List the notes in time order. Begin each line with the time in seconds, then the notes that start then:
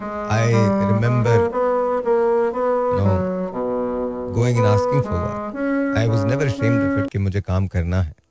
0.00 G#3
0.51 G3
1.02 G#3
1.24 A#3
1.51 B3
2.04 A#3
2.52 B3
3.02 F#3
3.51 B2
4.54 B3
5.03 G#3
5.52 C#4
6.06 C#3
6.57 C#4